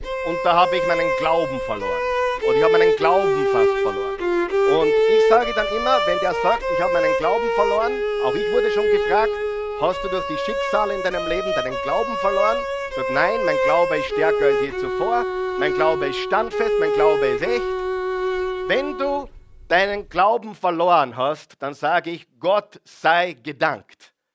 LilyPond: \new Staff \with { instrumentName = "violin" } { \time 4/4 \tempo 4 = 100 c''2. b'4 | a'4 g'2 f'8 g'8 | a'4 d''4. ais'8 c''4 | ais'4 gis'2.~ |
gis'8 cis''2 dis''4 cis''8~ | cis''4. c''2 gis'8~ | gis'8 fis'2. gis'8~ | gis'4 fis'2. | }